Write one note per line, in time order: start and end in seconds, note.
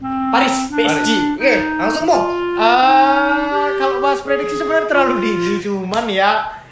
0.00 0.69 C4
0.69 1.37 D4
1.37 2.08 D#4
2.09 2.79 F4
2.81 3.50 D#4
3.50 4.21 G4
4.24 4.92 G#4
4.92 5.62 F4